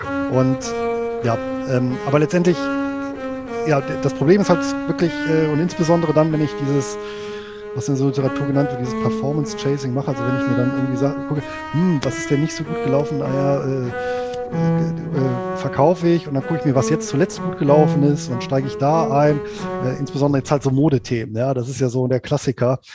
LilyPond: \new Staff \with { instrumentName = "double bass" } { \time 4/4 \tempo 4 = 95 cis'8 c'8 ais4 c'4 gis4 | cis'4 c'8 ais8 c'4 cis'4 | d'4 dis'4 gis2~ | gis4 cis'8 b8 a4 gis4 |
cis'2 dis'4 e'4 | ais4 fis4 b4 e4 | fis2 b8 a8 gis8 fis8 | e4 fis8 gis8 a8 gis8 fis4 | }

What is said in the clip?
und ja, ähm, aber letztendlich ja, das Problem ist halt wirklich, äh, und insbesondere dann, wenn ich dieses, was in der Literatur genannt wird, dieses Performance-Chasing mache, also wenn ich mir dann irgendwie sage, gucke, hm, was ist denn nicht so gut gelaufen, naja, äh, äh, äh, verkaufe ich? Und dann gucke ich mir, was jetzt zuletzt gut gelaufen ist und steige ich da ein, äh, insbesondere jetzt halt so Modethemen, ja, das ist ja so der Klassiker.